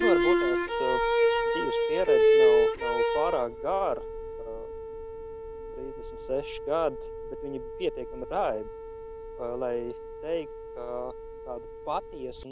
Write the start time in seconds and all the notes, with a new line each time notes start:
0.00 F4
0.67 A#4
2.05 A4
2.79 A#4
3.47 A4